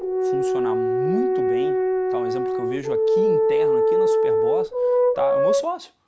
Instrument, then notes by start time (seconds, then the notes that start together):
horn
0.00 F#4
2.83 A4
4.71 B4
5.14 C#5